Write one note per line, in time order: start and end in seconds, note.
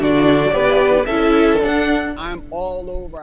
0.00 0.52 D3
0.00 0.52 D4
0.00 0.54 F#4
0.00 1.05 D5
0.52 1.05 B3
0.52 1.05 G4
0.52 1.06 B4
1.05 1.60 C#4
1.05 1.60 E4
1.05 2.13 A4
1.05 1.58 E5
1.60 2.13 D4
1.60 2.17 D4
1.60 2.17 F#5